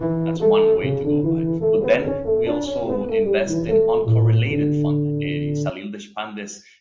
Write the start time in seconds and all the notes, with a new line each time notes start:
0.00 E3
0.40 A3
0.83 C#3
1.04 D3
1.23 E3
1.60 A3
1.83 B3
2.06 C#4
2.25 A3
2.45 D4
2.65 C#4
2.88 B3
3.09 A3
3.24 G3
3.46 E3
3.68 A3
4.05 A2
4.48 D3